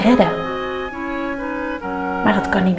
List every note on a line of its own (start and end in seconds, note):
0.00 0.90 C4
0.00 0.43 G#4
0.00 0.91 D#5
0.00 1.79 G#5
0.43 0.88 F#4
0.90 1.80 C#4
0.90 1.35 E4
0.90 1.36 C#5
1.37 1.77 D#4
1.37 1.80 B4
1.77 2.68 F#3
1.77 2.67 C#4
1.77 2.68 A#4
1.77 2.68 F#5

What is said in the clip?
redden. Maar het kan niet